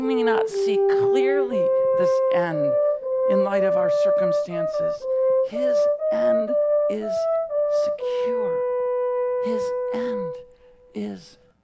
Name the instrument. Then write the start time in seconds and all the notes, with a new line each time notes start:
horn
0.00 A4
0.50 G4
1.49 C5
2.50 D5
3.01 C5
3.48 D5
4.50 D#5
4.73 D5
5.00 C5
5.52 D5
5.98 D#5
6.47 D5
7.00 E5
7.49 D5
7.99 B4